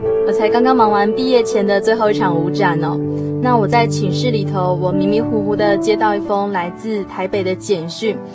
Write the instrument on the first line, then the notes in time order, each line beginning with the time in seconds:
tuba
0.00 A3
2.07 D3
4.90 D4
5.58 E4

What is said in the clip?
我才刚刚忙完毕业前的最后一场舞展哦。那我在寝室里头，我迷迷糊糊的接到一封来自台北的简讯。